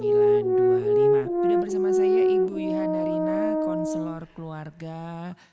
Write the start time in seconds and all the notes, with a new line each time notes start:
0.00 G#4
0.41 F#4
0.81 G#4
1.24 F4
1.67 F#4
2.51 D#4